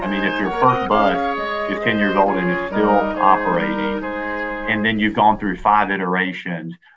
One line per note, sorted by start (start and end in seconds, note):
0.00 0.49 G#3
0.00 0.47 D#4
0.00 0.43 C5
0.00 0.45 G#5
0.43 0.87 A#4
0.43 0.66 C#5
0.43 0.89 F#5
0.51 0.67 A#3
0.66 0.89 C4
0.66 0.89 D#5
0.87 1.36 C#4
0.87 1.99 G#4
0.87 1.12 F5
0.87 1.35 F5
1.12 1.79 C#5
1.36 2.23 G#3
1.36 2.25 D#5
1.81 2.26 C5
2.03 2.24 F#4
2.23 2.67 C#3
2.23 2.68 F4
2.23 2.70 G#4
2.23 2.72 C#5
2.69 3.14 G3
2.69 4.92 D#4
2.69 3.15 A#4
2.69 3.16 D#5
3.15 3.56 G#3
3.15 3.58 G#4
3.15 3.60 C5
3.56 4.01 G3
3.56 4.01 A#4
4.01 4.90 G#3
4.01 4.90 G#4
4.01 4.90 C5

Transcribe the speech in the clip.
I mean, if your first bus is 10 years old and is still operating, and then you've gone through five iterations,